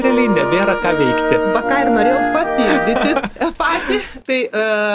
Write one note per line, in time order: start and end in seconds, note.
0.00 0.37 A#3
0.00 0.79 F4
0.00 2.00 A#4
0.00 0.80 D5
0.37 0.77 G#3
0.78 1.58 A#3
0.78 1.59 D#4
0.78 1.60 D#5
1.60 2.40 A#2
1.60 2.40 D4
1.60 2.40 F5
2.01 2.41 G#4
2.40 3.22 D#3
2.40 3.20 A#3
2.40 3.22 G4
2.40 3.20 D#5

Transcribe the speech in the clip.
realiai nebėra ką veikti. Va ką ir norėjau papildyti patį tai e,